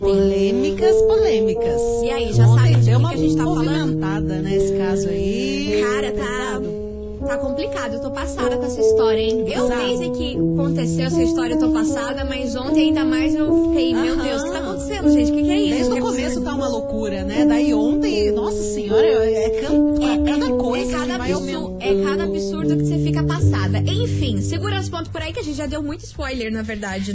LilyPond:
\new Staff \with { instrumentName = "tuba" } { \time 4/4 \tempo 4 = 77 g4 a4 ais4 ais,4 | dis4.~ dis16 g4. gis8.~ | gis4~ gis16 cis'4. b8 a8.~ | a16 b4 e4 e'8 dis'8 cis'8.~ |
cis'16 dis'4 e'4 cis'4 d'8.~ | d'16 b4 cis'4 d'4 gis8.~ | gis16 a4 d'4 b4 fis8. | g4 d4 g,2 | }